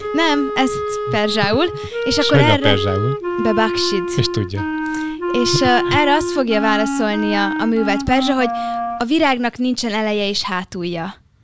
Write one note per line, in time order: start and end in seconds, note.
0.00 1.91 G#4
1.91 2.55 A#4
2.59 3.20 G#4
3.20 4.49 F4
4.54 5.18 D#4
5.18 6.45 F4
6.45 7.09 C#4
7.09 7.72 D#4
7.72 8.04 C#4
8.04 8.36 C4
8.36 9.01 A#3